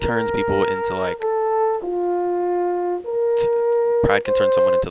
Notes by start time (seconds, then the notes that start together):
0.00 A#4
1.20 A4
1.82 F4
3.04 A#4
4.25 C5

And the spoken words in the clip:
turns people into like t- pride can turn someone into